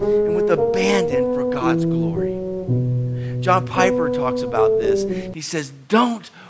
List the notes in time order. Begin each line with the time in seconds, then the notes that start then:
0.00 G#3
0.57 A#3
1.10 B3
1.60 E3
2.14 F#3
2.67 B2
3.76 B3
4.55 A3
4.82 G3
5.08 F#3